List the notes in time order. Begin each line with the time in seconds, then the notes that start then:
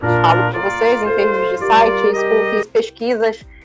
0.01 A#2 D4 F4 A#4
0.53 A#3 F4 A#4 D5
1.05 A3 C5
1.59 G3 A#4 D5
2.12 G4 D#5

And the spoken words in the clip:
falo para vocês em termos de sites, cookies, pesquisas.